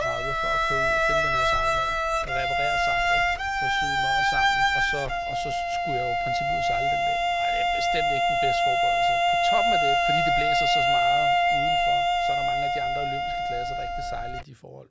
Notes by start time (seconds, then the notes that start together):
0.00 E5
2.27 F5
3.38 G5
5.08 F5